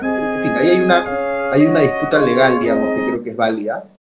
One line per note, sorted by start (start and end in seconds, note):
0.00 1.05 C4
0.00 1.61 G#4
0.00 1.05 D#5
0.00 1.04 G#5
1.04 2.64 C#4
1.04 2.10 C#5
1.04 1.57 F5
1.59 2.14 F#4
1.59 2.11 D#5
2.10 2.65 F4
2.10 3.15 G#4
2.10 2.64 C#5
2.64 3.16 C4
2.64 3.16 D#4
2.64 3.16 D#5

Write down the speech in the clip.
En fin, ahí hay una, hay una disputa legal, digamos, que creo que es válida.